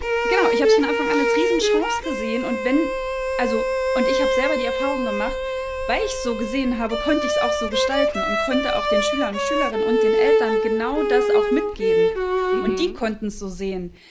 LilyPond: \new Staff \with { instrumentName = "violin" } { \time 4/4 \tempo 4 = 148 ais'4. a'8 ais'2 | gis'8 ais'8 c''2.~ | c''1~ | c''1~ |
c''4 d''2 c''8 d''8 | e''4 d''2 cis''4 | a'2. gis'4~ | gis'4 a'4 fis'2 | }